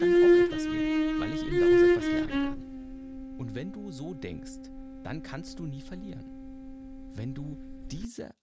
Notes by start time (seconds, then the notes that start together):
0.00 F4
0.50 D#4
1.50 F4
1.99 D#4
2.30 C#4
2.54 C4